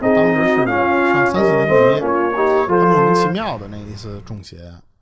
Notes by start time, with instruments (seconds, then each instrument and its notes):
0.00 tuba C4, trombone D#4, horn G#4, trumpet D#5
0.37 horn F#4
0.66 tuba C#4, trombone C#4, horn F4, trumpet F5
1.34 tuba G3, horn A#4, trumpet D#5
1.66 tuba A3, trombone C4, horn C5
1.98 tuba A#3, trombone C#4, horn F4
2.05 trumpet C#5
2.35 trombone D#4, horn G4
2.67 tuba F3, trombone F4, horn A4, trumpet C5